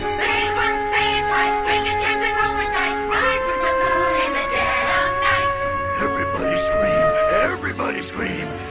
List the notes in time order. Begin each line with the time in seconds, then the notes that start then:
0.00 G#4
3.20 C5
4.25 C#5
6.40 D#5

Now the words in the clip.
Say it once, say it twice. Take a chance and roll the dice. Ride with the moon in the dead of night. Everybody scream, everybody scream.